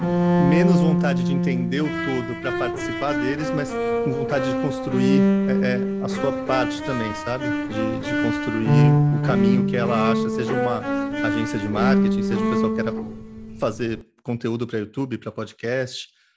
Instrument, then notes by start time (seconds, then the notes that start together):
double bass
0.00 F3
1.84 E4
2.43 F4
2.78 E4
3.06 D4
3.39 C4
3.69 A#3
4.32 C4
4.90 G3
6.16 C4
6.48 D4
6.78 D#4
7.39 D4
7.71 C4
8.03 D4
8.65 D3
9.26 G3
9.87 A3
10.52 B3
10.82 C#4
11.11 D4
11.75 G3
12.35 A3